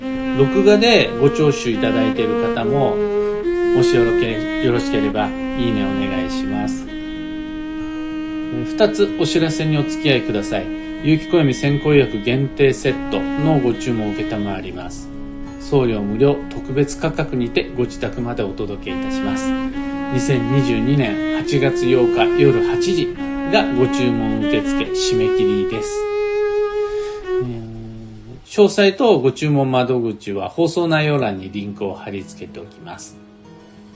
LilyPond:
\new Staff \with { instrumentName = "viola" } { \time 4/4 \tempo 4 = 70 c'4 ais4 c'8 ais8 gis4 | f'4 dis'8 cis'8 c'2 | dis'1~ | dis'2. cis'4 |
dis'4 cis'2.~ | cis'2 c'4 cis'4~ | cis'8 dis'8 f'2 cis'4~ | cis'8 d'16 cis'16 fis'4 gis'4.~ gis'16 fis'16 | }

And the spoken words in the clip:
録画でご聴取いただいている方も、もしよろけよろしければ、いいねお願いします。二つお知らせにお付き合いください。有機暦先行予約限定セットのご注文を受けたまわります。送料無料特別価格にてご自宅までお届けいたします。2022年8月8日夜8時 がご注文受付締め切りです。詳細とご注文窓口は放送内容欄にリンクを貼り付けておきます。